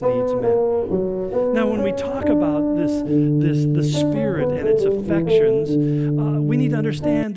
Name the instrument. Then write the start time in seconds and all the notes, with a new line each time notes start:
tuba
0.01 B3
0.43 A#3
0.90 F#3
1.32 B3
1.76 C#4
2.20 D4
3.05 D3
3.93 D4
4.13 C#4
4.38 B3
4.61 A3
4.79 G3
5.07 E3
5.26 A3
5.65 D3
7.02 D4